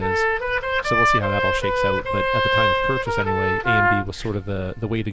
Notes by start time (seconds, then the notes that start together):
0.00 A4
0.40 B4
0.62 C5
0.83 D5
1.21 C5
1.61 B4
2.05 C5
3.06 A#4
3.24 A4
3.64 F4